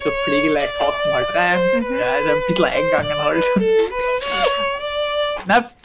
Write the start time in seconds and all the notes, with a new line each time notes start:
0.00 C#5
0.58 D5
1.50 C5
1.80 B4
2.71 C5
3.02 D5
3.31 B4
3.59 A4
3.90 B4
4.20 C#5
4.79 D5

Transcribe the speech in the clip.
so pflegeleicht haust du ihn halt rein. Mhm. Ja, ist ein bisschen eingegangen halt. Ein bisschen. Na,